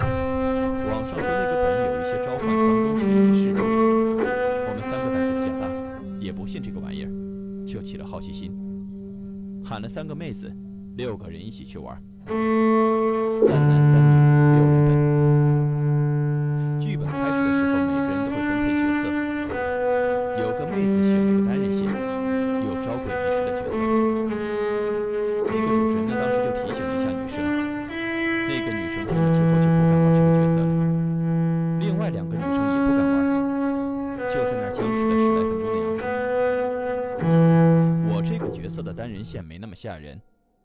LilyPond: \new Staff \with { instrumentName = "double bass" } { \time 4/4 \tempo 4 = 50 c'4 b4 a8 g8 a8 b8 | c'4 g2.~ | g2~ g16 a4 d8.~ | d2~ d16 cis'4 d'8.~ |
d'16 b4 g4 c'4 b8 a16~ | a16 gis4 a8 b8 c'8 d'8 e'8.~ | e'16 e2~ e8. cis'4~ | cis'8 b8 a4 b4 e4 | }